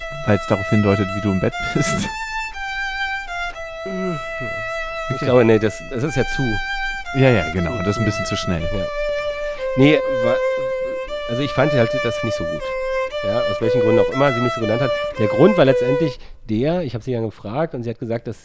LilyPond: \new Staff \with { instrumentName = "violin" } { \time 4/4 \tempo 4 = 119 e''2. f''8 e''8 | a''4 g''4. f''8 e''4~ | e''1 | g''2 f''4 e''4~ |
e''4 d''2 c''4~ | c''2 d''2~ | d''4 c''4 d''4 b'4 | e''4 d''4 c''4 b'4 | }